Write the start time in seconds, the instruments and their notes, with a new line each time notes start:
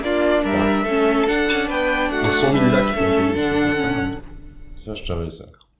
0.00 cello A#3, viola D4, violin F4 D5
0.43 cello G3, violin A#4 E5
0.83 cello A3, viola C#4, violin A4
1.27 viola D4, cello D4, violin F#5
1.50 cello C#4
1.67 cello B3, violin B4 G5
2.10 cello A3, violin F#4 F#5
2.51 cello G3, violin B4 E5
2.94 cello A3, viola C#4, violin A4
3.33 cello D3, viola D4, violin F#5
3.75 viola C#4